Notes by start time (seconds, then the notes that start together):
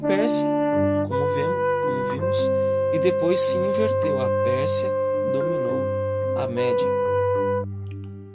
0.01 D4
1.09 B4
2.19 C5
6.55 B4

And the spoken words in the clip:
Pérsia, como, vemos, como vimos, e depois se inverteu. A Pérsia dominou a Média.